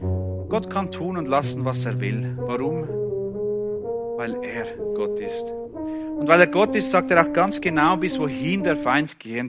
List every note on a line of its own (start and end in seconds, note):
0.00 0.46 F#2
0.49 1.41 F#3
1.41 2.37 B2
2.37 2.61 B3
2.61 2.85 A#3
2.87 3.08 G#3
3.08 3.32 G3
3.32 3.80 G#3
3.83 4.29 A#3
4.29 4.52 B3
4.52 4.76 A#3
4.78 5.22 G#3
5.22 5.69 A#3
5.74 6.16 D#4
6.16 6.63 D4
6.65 7.13 C4
7.14 7.62 D4
7.65 8.09 D#4
8.09 8.56 C4
8.59 9.05 D4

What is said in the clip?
Gott kann tun und lassen, was er will. Warum? Weil er Gott ist. Und weil er Gott ist, sagt er auch ganz genau, bis wohin der Feind gehen